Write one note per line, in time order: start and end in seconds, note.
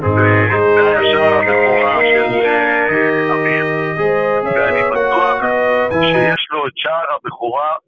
0.00 0.50 G#2
0.00 0.48 C4
0.00 0.48 D#4
0.00 0.48 G#4
0.48 0.96 G#3
0.48 2.42 D#4
0.48 0.96 G#4
0.48 0.95 C5
0.95 1.44 G3
0.95 1.43 A#4
0.95 1.43 D#5
1.43 1.92 G#3
1.43 1.91 C5
1.43 2.88 F5
1.94 2.88 A#3
1.94 3.98 A#4
2.43 2.91 D4
2.88 3.96 D#3
2.88 3.97 G4
2.88 4.44 D#5
3.97 4.42 G#3
3.97 4.93 G#4
3.97 4.44 C5
4.42 4.66 C#4
4.42 5.40 C#5
4.42 4.92 E5
4.68 4.92 B3
4.93 5.40 A#3
4.93 5.89 F#4
4.93 5.41 F#5
5.40 5.88 B3
5.40 6.36 B4
5.40 5.89 D#5
5.90 6.36 E3
5.90 6.12 E4
5.90 6.36 G#5
6.12 6.36 D#4